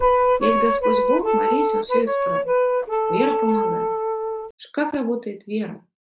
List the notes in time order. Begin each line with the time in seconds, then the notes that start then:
0.00 B4
0.39 C#5
0.80 B4
1.22 A4
1.88 B4
2.03 C#5
2.44 B4
2.86 A4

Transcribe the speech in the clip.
есть Господь Бог, молись, Он все исправит. Вера помогает. Как работает вера?